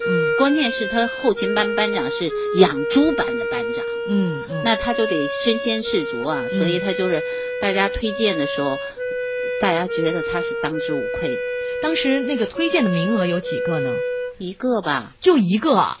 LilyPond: \new Staff \with { instrumentName = "clarinet" } { \time 4/4 \tempo 4 = 134 ais'4 c''2 ais'4~ | ais'4 gis'4 ais'2~ | ais'2 cis''2~ | cis''4 ais'4 b'2~ |
b'2 cis''2 | b'2 ais'2 | b'1 | cis''2 b'2 | }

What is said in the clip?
嗯，关键是他后勤班班长是养猪班的班长。嗯嗯，那他就得身先士卒啊，所以他就是大家推荐的时候，大家觉得他是当之无愧的。当时那个推荐的名额有几个呢？一个吧，就一个啊？